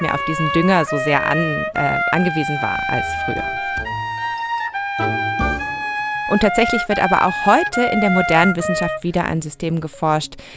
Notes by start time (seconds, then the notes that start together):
0.00 C#5
0.86 D#5
1.75 F5
2.13 G5
3.85 A#5
4.73 G5
5.58 G#5
6.43 F5
6.90 G5
7.27 G#5
7.72 F5
8.59 D#5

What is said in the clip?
mehr auf diesen Dünger so sehr an, äh, angewiesen war als früher. Und tatsächlich wird aber auch heute in der modernen Wissenschaft wieder an Systemen geforscht,